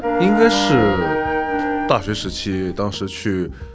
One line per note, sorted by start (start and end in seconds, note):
0.00 0.26 A#3
0.00 0.98 D4
0.00 1.96 A#4
0.00 0.97 F5
0.26 0.49 G#3
0.49 0.73 G3
0.74 0.98 F3
0.98 1.96 D#3
0.98 1.46 D#4
0.98 1.96 G5
1.46 1.94 D4